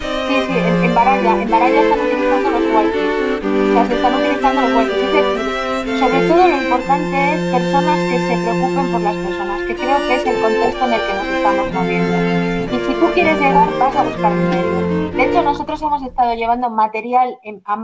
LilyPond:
<<
  \new Staff \with { instrumentName = "violin" } { \time 4/4 \tempo 4 = 123 dis''4 d''2 c''4 | b'4 a'2 g'4 | d''4 e''4 d''4 e''4 | f''4 g''4 a''2~ |
a''1 | ais''4 a''4 g''2 | f''2 d''2 | c''8 d''16 dis''16 c''2 ais'4 | }
  \new Staff \with { instrumentName = "violin" } { \time 4/4 d''8 c''4. b'4 a'4~ | a'8 g'4 fis'16 e'16 fis'4 d'4 | g'1 | a'4 c''2.~ |
c''1 | d''4 a'4 d''4 c''4 | a'2 f'4 g'4~ | g'8 dis'8 f'4. dis'8 d'4 | }
  \new Staff \with { instrumentName = "viola" } { \time 4/4 dis'8 g'8 gis'4 g'8 f'8 e'4 | d'4 e'4 d'8 c'8 b4 | d'4 c'4 g4 c'4~ | c'8 f'4 e'8 f'2~ |
f'1~ | f'2. e'4 | c'2 ais2~ | ais2 a4 f4 | }
  \new Staff \with { instrumentName = "cello" } { \time 4/4 c'4 f4 g4 a4 | b4 c'4 d'4 g4 | b4 c'4 b4 c'4 | a8 f8 c'4 f2~ |
f2. f'4 | d'4 c'4 ais4 c'4 | f2 ais8 a8 g8 f8 | dis8 c8 f4 f,4 ais,4 | }
>>